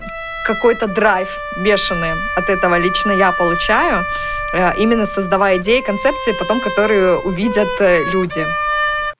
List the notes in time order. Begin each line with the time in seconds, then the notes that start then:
0.00 E5
0.86 D5
5.65 C5
7.41 B4
7.81 C#5
8.29 D5